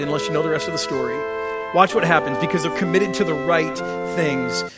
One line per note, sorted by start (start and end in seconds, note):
0.00 0.93 G#3
0.00 1.88 E4
0.00 0.95 B4
0.00 0.93 E5
0.93 1.87 A3
0.93 1.87 A4
0.93 1.87 C5
1.87 2.80 B3
1.87 2.82 D4
1.87 3.75 G4
1.87 2.82 D5
2.80 3.73 C4
2.80 4.69 C4
2.80 3.75 E5
3.75 4.69 F3
3.75 4.69 A4
3.75 4.69 F5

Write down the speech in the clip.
unless you know the rest of the story. Watch what happens because they're committed to the right things.